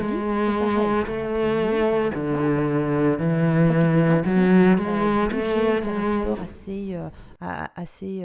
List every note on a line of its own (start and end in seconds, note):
0.00 1.05 G#3
1.06 2.11 A3
2.14 3.19 D3
3.19 4.24 E3
4.25 4.77 F#3
4.77 5.30 G#3
5.32 5.82 A3
5.82 6.34 G#3